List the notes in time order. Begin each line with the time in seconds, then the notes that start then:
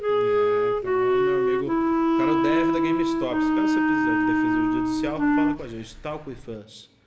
0.00 G#4
0.82 F#4
1.65 E4
3.28 D#4
5.14 D4